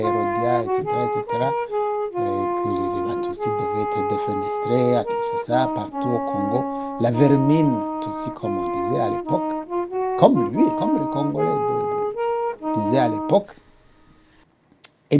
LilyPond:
\new Staff \with { instrumentName = "saxophone" } { \time 4/4 \tempo 4 = 143 f'4. fis'8 gis'4 ais'4 | gis'4 f'2. | gis'1 | ais'4 dis'4 cis'2~ |
cis'4 dis'2. | f'2 dis'4 f'8 fis'8~ | fis'8 f'8 dis'2 gis'4~ | gis'4 ais'4 dis'2 | }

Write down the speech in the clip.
Hérodia, etc., etc., euh, que les, les devaient être défenestrés à Kinshasa, partout au Congo. La vermine, aussi comme on disait à l'époque, comme lui, comme les Congolais disaient à l'époque, eh